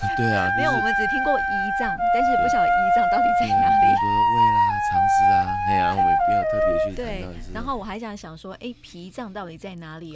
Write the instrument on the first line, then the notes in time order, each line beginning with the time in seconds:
flute
0.00 G5
1.97 F5
3.47 G5
3.96 A#5
4.69 G#5
4.94 G5
5.45 G#5
5.96 G5
6.19 F5
6.42 D#5